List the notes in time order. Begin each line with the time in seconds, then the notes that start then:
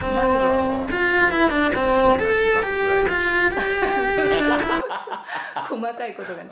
0.01 C4
0.91 F4
1.31 E4
1.50 D4
1.75 C4
2.19 A4
2.62 G4
3.08 F4
3.51 G4
4.38 D4
4.62 E4